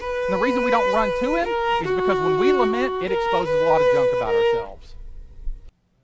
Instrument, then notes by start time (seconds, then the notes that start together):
violin
0.00 B4
1.44 A#4
1.84 F#4
3.07 A#4
3.45 B4
4.25 A#4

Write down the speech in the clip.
And the reason we don't run to Him is because when we lament, it exposes a lot of junk about ourselves.